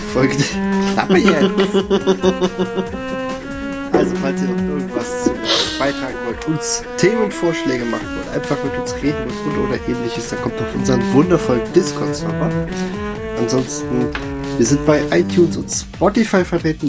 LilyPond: \new Staff \with { instrumentName = "cello" } { \time 4/4 \tempo 4 = 123 gis4 g4 gis2 | cis'8 c'8 ais4 c'4 cis'4 | fis2 b4 e'8 dis'8 | cis'8 b8 ais4 b4 e'4 |
dis'8 cis'8 b4. a8 gis4 | ais4 b8 a8 g4 a4 | d4 e4 fis8 gis8 a4 | d4 cis4 d4 g,4 | }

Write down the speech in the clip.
Folge Klappe jetzt. Also, falls ihr noch irgendwas zu der Folge beitragen wollt, uns Themenvorschläge machen wollt, einfach mit uns reden wollt und oder ähnliches, dann kommt auf unseren wundervollen Discord-Server. Ansonsten, wir sind bei iTunes und Spotify vertreten.